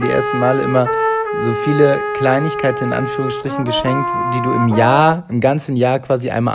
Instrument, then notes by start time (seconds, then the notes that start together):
trombone
0.00 G#4
0.85 A4
1.25 G#4
3.46 C#4
3.66 D#4
3.85 F4
4.73 D#4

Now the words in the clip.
die ersten Male immer so viele Kleinigkeiten in Anführungsstrichen geschenkt, die du im Jahr, im ganzen Jahr quasi einmal